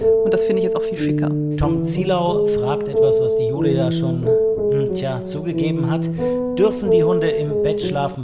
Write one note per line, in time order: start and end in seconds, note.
0.00 0.96 A3
0.96 1.62 D3
1.62 1.95 E3
1.95 2.26 F#3
2.26 2.92 G#3
2.92 3.55 A3
3.55 4.20 E3
4.24 4.56 A3
4.57 4.88 G#3
4.88 5.51 F#3
5.51 6.17 E3
6.18 6.83 B3
6.85 7.48 A3
7.48 7.81 G#3
7.82 8.15 F#3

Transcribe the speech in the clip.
Und das finde ich jetzt auch viel schicker. Tom Zielau fragt etwas, was die Julia ja schon hm, tja, zugegeben hat. Dürfen die Hunde im Bett schlafen?